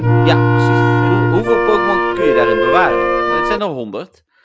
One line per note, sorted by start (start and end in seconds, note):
0.00 1.43 A#2
0.00 1.43 D4
0.00 1.44 F4
0.00 1.43 A#4
1.43 2.15 A#3
1.43 3.57 F4
1.43 2.16 A#4
1.43 2.14 D5
2.16 2.87 A3
2.16 2.86 C5
2.16 3.24 C5
2.86 3.59 A#3
2.86 3.58 D5
3.26 3.59 A#4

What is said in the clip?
Ja, precies. Hoe, hoeveel Pokémon kun je daarin bewaren? Nou, dat zijn er honderd.